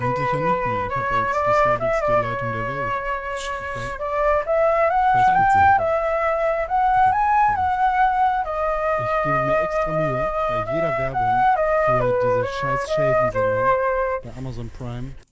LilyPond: \new Staff \with { instrumentName = "flute" } { \time 4/4 \tempo 4 = 135 b'2 cis''4 d''4 | e''8 d''8 cis''2.~ | cis''4 d''4 e''4 fis''4 | g''4 e''2 fis''4 |
gis''4 fis''2 dis''4~ | dis''1 | e''4 fis''4 dis''4 b'4 | cis''4 dis''4 c''2 | }